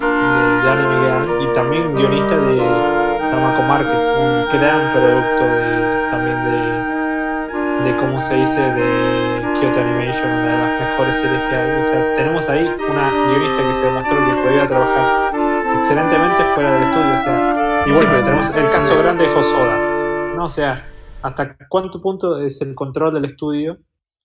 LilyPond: <<
  \new Staff \with { instrumentName = "flute" } { \time 4/4 \tempo 4 = 94 ais'4 c''4 d''4 dis''4 | f''4 g''4 f''4 g''4~ | g''2.~ g''8. gis''16~ | gis''8. g''4 gis''2 g''16~ |
g''1 | ais''4 a''2 g''4 | a''4 g''4 a''8 g''8 f''4 | e''8 f''16 g''16 e''4 d''2 | }
  \new Staff \with { instrumentName = "oboe" } { \time 4/4 f'2 ais'2~ | ais'1~ | ais'1~ | ais'4.~ ais'16 c''4 ais'4~ ais'16~ |
ais'1 | dis''2 d''8 c''8 ais'4 | a'4 d''4 e''4. d''8~ | d''4 cis''4 a'2 | }
  \new Staff \with { instrumentName = "clarinet" } { \time 4/4 d'4 f'2 g'4 | f'4 dis'4. d'8 dis'4~ | dis'2.~ dis'8. f'16~ | f'8. dis'2 f'4 dis'16~ |
dis'2.~ dis'8. f'16 | g'2 fis'4 g'4 | f'8 e'8 d'8 g'8 e'4 f'8 a'8 | ais'8 e'8 a'8 g'8 f'2 | }
  \new Staff \with { instrumentName = "bassoon" } { \time 4/4 ais4 a4 ais4 g4 | d4 dis4 ais4 dis4~ | dis2~ dis8. dis'4 d'16~ | d'8. dis'4 c'4 d'4 dis'16~ |
dis'2 dis2 | dis'8 d'8 c'4 d'4 dis'4 | d'8 c'8 b8 e'8 cis'4 d'4 | g4 a4 d2 | }
>>